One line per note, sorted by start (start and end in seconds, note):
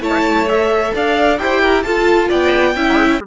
0.00 0.91 A3
0.00 0.47 E4
0.00 0.93 C#5
0.00 0.49 A5
0.47 1.38 A4
0.47 0.94 E5
0.94 1.39 D4
0.94 1.40 D5
0.94 1.38 F5
1.38 1.85 E4
1.38 1.84 G4
1.38 1.61 C5
1.38 1.82 G5
1.61 1.84 A#4
1.82 2.76 F4
1.82 2.30 F4
1.82 2.28 A4
1.82 2.28 A5
2.28 2.75 B3
2.28 2.74 D5
2.28 3.20 G5
2.75 3.20 C#4
2.75 3.20 E4
2.75 3.20 E5